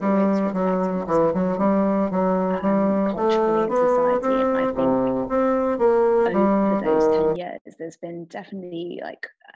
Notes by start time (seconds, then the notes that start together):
0.00 G3
0.53 F#3
1.06 E3
1.34 F#3
1.58 G3
2.10 F#3
2.61 G3
3.16 A3
3.68 B3
4.21 C4
4.74 C3
5.28 C4
5.78 A#3
6.32 G3
6.83 D#3